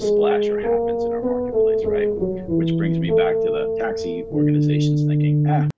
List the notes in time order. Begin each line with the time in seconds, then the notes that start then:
0.00 G#3
0.63 A#3
1.22 B3
1.52 A3
1.84 G#3
2.19 F#3
2.48 E3
3.08 A3
4.31 D3